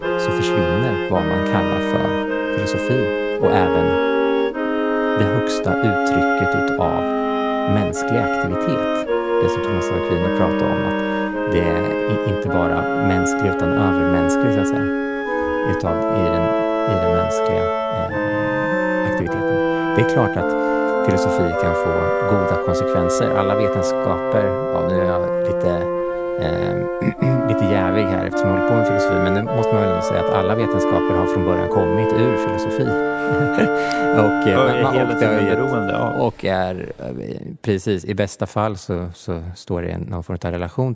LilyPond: <<
  \new Staff \with { instrumentName = "clarinet" } { \time 4/4 \tempo 4 = 53 c''4 dis''4 c''4 cis''4 | dis''4 f''4 dis''4 f''8 dis''8 | cis''2 c''4 f''4 | cis''4 gis''4 e''2 |
a''4 g''4 f''2 | e''2 a''2~ | a''4 f''4 e''8 d''4. | c''4 f''2. | }
  \new Staff \with { instrumentName = "horn" } { \time 4/4 gis'4 ais'4. gis'4 g'8 | gis'1 | ais'2 gis'2~ | gis'2 cis''2 |
c''4 b'4 c''4 d''4 | c''1 | e''4 d''4 cis''4 a'4~ | a'1 | }
  \new Staff \with { instrumentName = "clarinet" } { \time 4/4 f'4 dis'2 cis'4 | dis'4 cis'4 c'4 cis'8 dis'8 | f'4 dis'2 cis'4~ | cis'4. dis'8 e'4 a'4 |
dis'4 e'4 d'8 c'8 g'4~ | g'2 f'2 | e'4 f'8 g'8 a'4 f'4 | e'4 d'2. | }
  \new Staff \with { instrumentName = "bassoon" } { \time 4/4 f4 g4 gis4 ais4 | c'4 cis'4 gis4 cis'8 c'8 | ais8 gis8 g4 gis4 cis4 | cis'4. b8 a2 |
gis8 fis8 e4 a4 b4 | c'4 c4 f4 f'4 | cis'4 d'4 a4 d'4 | a4 d2. | }
>>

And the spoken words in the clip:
så försvinner vad man kallar för filosofi och även det högsta uttrycket utav mänsklig aktivitet. Det som Thomas av Aquino pratade om, att det är inte bara mänsklig utan övermänsklig så att säga, utav, i, den, i den mänskliga eh, aktiviteten. Det är klart att filosofi kan få goda konsekvenser. Alla vetenskaper, ja nu är jag lite eh, lite jävig här eftersom jag håller på med filosofi, men det måste man väl ändå säga att alla vetenskaper har från början kommit ur filosofi. och, eh, är man, hela tiden beroende av. Och är, eh, precis, i bästa fall så, så står det någon form av relation